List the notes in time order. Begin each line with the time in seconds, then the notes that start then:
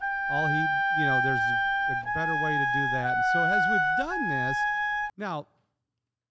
0.00 G5
2.04 G#5
3.02 F#5
4.09 G#5